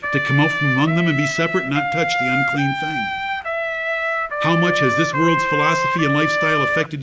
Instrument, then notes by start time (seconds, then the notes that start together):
trumpet
0.02 D5
0.86 E5
1.75 F5
2.57 G5
3.44 E5
4.30 D5
5.13 C5
5.98 D5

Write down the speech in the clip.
to come out from among them and be separate, not touch the unclean thing. How much has this world's philosophy and lifestyle affected